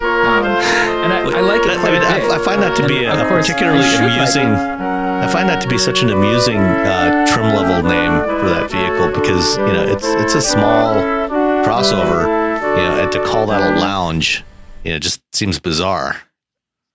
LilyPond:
<<
  \new Staff \with { instrumentName = "flute" } { \time 4/4 \tempo 4 = 138 cis''4 f''4 dis''4 cis''4 | c''4 cis''2 dis''4 | f''2. fis''4~ | fis''4 cis''4 d''4 e''4 |
fis''4 e''4 d''2 | cis''4 a'4 b'4 c''4 | d''4 e''4 fis''4 e''4~ | e''4 d''2 b'4 | }
  \new Staff \with { instrumentName = "oboe" } { \time 4/4 ais'4 c''8 ais'8 c''4 ais'4 | a'4 ais'2 gis'4~ | gis'2. ais'4~ | ais'2 b'4 a'4~ |
a'4. g'8 fis'4 b'4 | a'4 d'2 a'4 | g'8 fis'8 e'4 d'4 b'4 | a'2. g'4 | }
  \new Staff \with { instrumentName = "clarinet" } { \time 4/4 f'1~ | f'2 fis'4 dis'4 | cis'1~ | cis'4 fis'2 e'4 |
d'4 cis'4 d'4 e'4 | fis'2 g'4 e'4 | d'4 a'4 fis'4 g'8 fis'8 | e'4 fis'2 d'4 | }
  \new Staff \with { instrumentName = "bassoon" } { \time 4/4 ais4 a2 ais4 | f4 ais2 c'4 | cis'2 cis4 fis4~ | fis2 b4 cis'4 |
d'4 a4 b8 a8 gis4 | a4 d4 g4 a4 | b4 cis'4 d'4 g4 | a4 d2 g4 | }
>>